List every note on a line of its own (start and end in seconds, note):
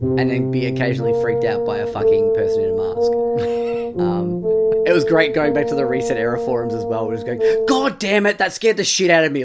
0.00 0.98 C3
0.99 1.97 A#3
1.98 2.94 A3
2.94 3.93 A#3
3.95 4.42 F3
4.42 5.40 A3
5.41 7.37 A#3
7.37 7.85 A3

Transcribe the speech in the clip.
and then be occasionally freaked out by a fucking person in a mask. um, it was great going back to the ResetEra forums as well. It was going, God damn it, that scared the shit out of me.